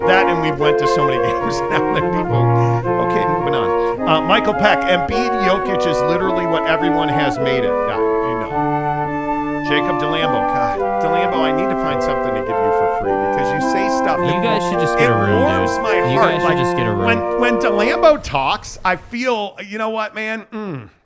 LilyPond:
<<
  \new Staff \with { instrumentName = "flute" } { \time 4/4 \tempo 4 = 106 ais'4 c''4 cis''4 c''4 | ais'4 c''4 cis''4 dis''4 | f''4 fis''4 d''4 e''4 | fis''4 e''8 d''8 cis''4 fis''4 |
a''2 g''4 f''4 | e''2 f''4 g''4~ | g''4 a''4 g''2 | a''2 d''2 | }
  \new Staff \with { instrumentName = "flute" } { \time 4/4 f'4 c''4. ais'4 a'8 | f'4 a'4 ais'4 gis'4~ | gis'4 cis''4 b'4 a'4~ | a'4 b'4 a'2~ |
a'4 d''2 b'4 | c''2. b'4 | c''2 d''4 c''4~ | c''2 ais'2 | }
  \new Staff \with { instrumentName = "saxophone" } { \time 4/4 cis'4 f'2 fis'8 f'16 dis'16 | cis'4 f'2 dis'4 | cis'4 fis'2 e'4 | d'8 cis'8 b4 e'4 d'4~ |
d'4 f'4 d'4 g'4~ | g'2 a'4 d'4 | e'4 f'2 e'4 | f'1 | }
  \new Staff \with { instrumentName = "tuba" } { \time 4/4 ais4 a4 ais8 cis8 dis8 f8 | ais,4 f4 ais4 c'4 | cis'4 ais4 b4 cis'4 | d'4 gis4 a4 d4 |
d'2 b4 g4 | c'4 b4 a4 g4 | c'4 f4 ais4 c'8 ais8 | a8 g8 f4 ais2 | }
>>